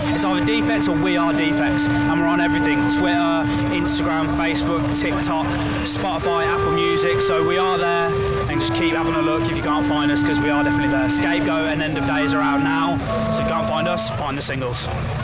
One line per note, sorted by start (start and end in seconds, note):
0.00 6.21 D4
6.21 8.48 G4
8.49 9.61 E4
9.61 11.88 D4
11.91 13.03 C#4
13.03 14.17 A3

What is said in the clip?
It's either defects or we are defects, and we're on everything: Twitter, Instagram, Facebook, TikTok, Spotify, Apple Music. So we are there, and just keep having a look if you can't find us because we are definitely there. Scapegoat and End of Days are out now, so if you can't find us, find the singles.